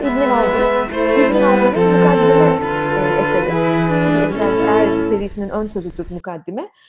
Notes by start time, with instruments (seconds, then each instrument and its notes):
0.00 cello G#3 B3, saxophone B4, violin E5
0.89 cello A3, saxophone E4, violin C5
1.29 cello G3 B3, violin B4
1.74 cello F3 C4, violin A4, saxophone A4
2.17 cello E3
2.57 cello D3 F4, violin B4
3.47 cello E3 E4, saxophone G#4
3.88 cello D4
4.30 cello A2 C#4, saxophone E4, violin A4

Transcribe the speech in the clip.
İbni Haldun İbni Haldun'un mukaddime e, eseri ki bir eserler serisinin ön sözüdür mukaddime.